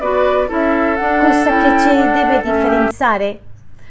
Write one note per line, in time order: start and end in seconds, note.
0.00 0.49 B3
0.00 0.47 F#4
0.00 0.48 B4
0.00 0.49 D5
0.47 0.98 C#4
0.47 0.96 E4
0.47 2.66 A4
0.53 0.96 E5
0.96 1.47 D4
0.96 1.45 F#5
1.47 1.96 C#4
1.47 1.96 E4
1.47 1.93 G5
1.93 2.44 D4
1.93 2.43 D4
1.93 2.42 F#5
2.43 2.91 A3
2.43 2.91 C#4
2.43 2.91 E5
2.66 2.91 G4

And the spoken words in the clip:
cosa che ci deve differenziare?